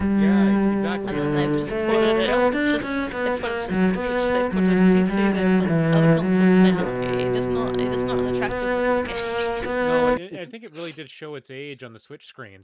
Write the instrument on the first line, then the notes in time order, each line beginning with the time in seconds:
cello
0.00 G3
1.10 D3
1.70 A3
2.25 B3
2.53 D4
2.82 C#4
3.12 B3
3.40 A#3
3.69 F#3
3.94 B3
4.51 F#3
5.08 G3
5.35 F#3
5.68 E3
6.21 F#3
6.84 B2
8.48 B3
9.06 A#3
9.65 B3